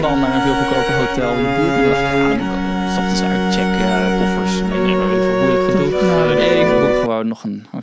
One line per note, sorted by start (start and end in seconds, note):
0.00 1.19 C#4
0.00 4.73 C#4
0.00 1.18 A#4
0.00 1.20 F#5
1.18 2.37 C#3
1.18 2.36 G#4
1.18 2.38 F5
2.37 5.92 F#3
2.37 5.89 A#4
2.37 4.70 F#5
4.70 7.06 F#4
4.70 5.87 C#5
5.89 7.06 B3
5.89 7.06 B4
5.89 7.06 D5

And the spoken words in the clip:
dan naar een veel goedkoper hotel in de buurt. Maar dan dacht ik, ja, dan moet ik eh, s ochtends uitchecken, koffers meenemen. Weet ik veel, moeilijk gedoe. Dat- nou, ik boek gewoon nog een,